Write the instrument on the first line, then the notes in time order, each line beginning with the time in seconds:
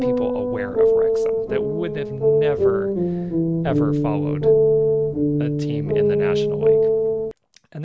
tuba
0.00 B3
0.74 A3
1.48 G#3
2.20 A3
2.58 G3
2.95 F3
3.30 E3
3.67 D3
4.41 A3
5.13 D3
5.87 G#3
6.60 A3